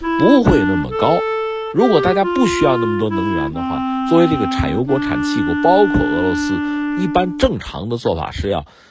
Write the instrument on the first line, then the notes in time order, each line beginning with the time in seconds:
clarinet
0.01 E4
0.42 D4
0.88 A4
1.76 G4
2.20 F4
3.07 E4
3.52 C4
4.84 D4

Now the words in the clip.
不会那么高。如果大家不需要那么多能源的话，作为这个产油国、产气国，包括俄罗斯，一般正常的做法是要